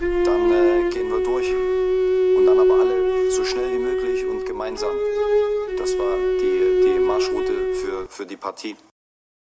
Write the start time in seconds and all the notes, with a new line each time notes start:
0.00 F4
0.94 F#4
4.75 G#4
5.67 F#4